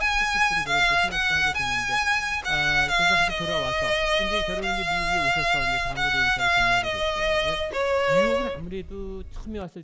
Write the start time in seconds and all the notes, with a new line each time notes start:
0.00 G#5
0.66 F5
1.10 F#5
1.54 G#5
2.44 F#5
2.89 F5
3.29 D#5
4.62 F5
5.96 F#5
6.39 F5
6.83 D#5
7.72 C#5